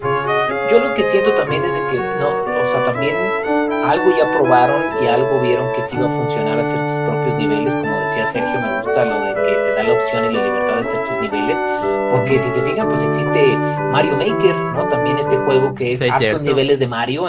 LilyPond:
<<
  \new Staff \with { instrumentName = "trumpet" } { \time 4/4 \tempo 4 = 122 cis''8 dis''8 f''4 dis''4 cis''4~ | cis''4 d''4 e''4 fis''8 g''8 | a''4 gis''4 a''2 | fis''2.~ fis''8 g''8 |
a''4 g''4 fis''4 e''4~ | e''4 d''4 e''4 fis''4 | e''2 d''2 | b'4 cis''4 d''4 b'4 | }
  \new Staff \with { instrumentName = "horn" } { \time 4/4 gis'4 cis''4 c''4 gis'4 | ais'4 b'4 a'2 | b'2 cis''2 | a'1~ |
a'4 b'8 cis''8 d''2 | cis''4 b'4 a'8 g'8 fis'4 | b'4 a'8 g'8 fis'2 | g'2 a'4. g'8 | }
  \new Staff \with { instrumentName = "trombone" } { \time 4/4 f'8 fis'8 gis'4. fis'8 f'4 | fis'2 e'4 d'8 e'8 | fis'4 e'2. | d'1 |
e'4 d'8 e'8 fis'8 d'8 b'4 | a'4 fis'4 e'4 d'4~ | d'4 cis'4 a4 d'4~ | d'4 e'4 d'2 | }
  \new Staff \with { instrumentName = "tuba" } { \time 4/4 cis4 cis'4 gis4 cis4 | fis4 b4 cis'4 d'4 | dis'4 e'4 a2 | d2. d'4 |
cis'4 b4 a4 gis4 | a4 b4 cis'4 d'4 | g4 a4 d2 | g8 fis8 e4 fis8 d8 g4 | }
>>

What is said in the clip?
Yo, yo lo que siento también es de que, no, o sea, también algo ya probaron y algo vieron que sí iba a funcionar hacer tus propios niveles. Como decía Sergio, me gusta lo de que te da la opción y la libertad de hacer tus niveles. Porque si se fijan, pues existe Mario Maker, ¿no? También este juego que es Sí, haz tus niveles de Mario.